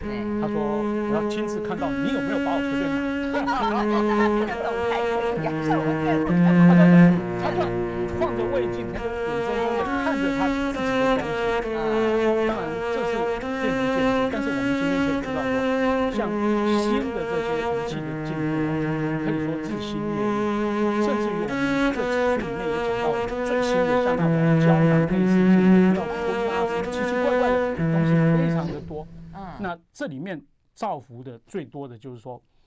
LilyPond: \new Staff \with { instrumentName = "cello" } { \time 4/4 \tempo 4 = 67 gis2 cis'2 | gis4 ais4 dis4 f4 | ais,2 ais4 cis'4 | c'8 ais8 a4 ais4 c'4 |
cis'4 c'4 gis4 ais4 | dis2 gis2 | cis'8 b8 ais4 b4 e4 | fis4 ais4 b4 e4 | }